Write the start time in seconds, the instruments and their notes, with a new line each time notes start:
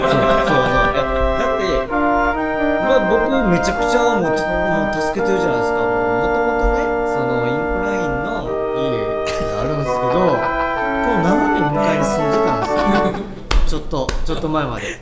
0.00 bassoon C4, trombone G4, flute C5, clarinet E5
0.45 bassoon B3, flute D5, clarinet G5
0.92 bassoon C4, flute C5, clarinet E5
1.87 bassoon D4, trombone F4, flute A#4, clarinet F5
2.33 trombone D#4, bassoon D#4, clarinet G5
2.57 bassoon D4
2.81 bassoon C4, flute C5
3.07 bassoon A#3
3.29 bassoon G#3, clarinet F5
3.75 bassoon A#3, trombone D4, flute A#4
4.21 bassoon D#3, trombone D#4, clarinet G5
4.46 bassoon F3
4.70 bassoon G3
4.93 bassoon D#3
5.15 bassoon A#3, trombone D4, clarinet F5
8.41 bassoon D#3, trombone G4, clarinet D#5
9.84 bassoon B3, trombone F#4, flute B4
10.31 trombone E4, bassoon E4, clarinet G5
10.75 bassoon C#4, flute A4
11.24 trombone D4, bassoon D4, clarinet F#5
11.71 bassoon G3, flute B4, clarinet E5
11.97 trombone C#4
12.08 trombone B3
12.18 bassoon A3, trombone C#4, flute A4
12.65 bassoon D3, trombone F#4, clarinet D5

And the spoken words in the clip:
そうそうそう。いやだってまあ僕めちゃくちゃもうてもう助けてるじゃないですか。もともとねそのインクラインの家があるんですけどこの斜め向かいに住んでたんですよ。ちょっとちょっと前まで。